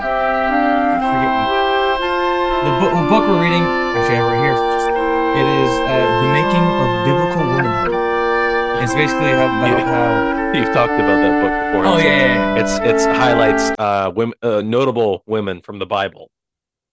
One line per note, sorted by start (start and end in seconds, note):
0.00 1.47 C4
0.00 0.48 C4
0.00 0.98 G4
0.00 0.50 E5
0.48 0.97 D4
0.48 1.00 F5
1.00 2.00 E4
1.00 2.95 C5
1.00 1.98 G5
1.47 1.96 G4
1.98 4.93 F4
1.98 2.49 F4
1.98 3.93 A5
2.49 2.98 E4
2.95 3.46 D4
2.95 4.92 D5
3.46 3.92 C4
3.92 5.89 A#3
3.92 5.89 G5
4.94 5.90 E4
4.94 7.37 C5
5.89 6.39 A3
5.89 8.83 F4
5.89 7.86 A5
6.40 6.88 G3
6.88 7.84 F3
7.37 7.62 D5
7.63 7.87 E5
7.84 8.83 A#3
7.91 8.88 D5
7.91 10.86 G5
8.83 10.80 E4
8.83 9.85 C5
8.90 9.84 C4
9.84 10.82 C#4
9.84 10.34 A#4
10.36 11.83 A4
10.84 12.81 D4
10.84 11.84 D4
10.84 11.80 F#5
11.80 12.81 G3
11.80 12.79 B4
11.80 13.75 E5
12.79 13.75 A3
12.79 13.75 C#4
12.79 13.26 A4
13.26 13.75 G4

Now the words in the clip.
I forget what the book book we're reading. Actually, I have right here. It is uh, the making of biblical womanhood. It's basically how about Yeah. how. You've talked about that book before. Oh It's- yeah, yeah, yeah. It's it's highlights uh women uh, notable women from the Bible.